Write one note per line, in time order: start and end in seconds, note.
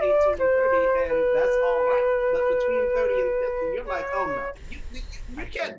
0.00 0.35 D5
0.38 1.07 C5
1.07 3.85 B4
3.85 4.55 C#5